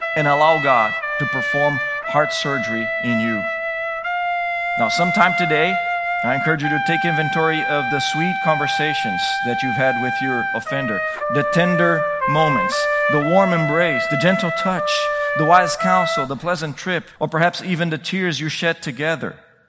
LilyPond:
\new Staff \with { instrumentName = "trumpet" } { \time 4/4 \tempo 4 = 118 e''2 d''2 | e''1 | f''1~ | f''4 g''2.~ |
g''1~ | g''4 dis''4 d''2 | c''4 d''4 e''2~ | e''4 d''2 e''4 | }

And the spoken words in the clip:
and allow God to perform heart surgery in you. Now, sometime today, I encourage you to take inventory of the sweet conversations that you've had with your offender, the tender moments, the warm embrace, the gentle touch, the wise counsel, the pleasant trip, or perhaps even the tears you shed together.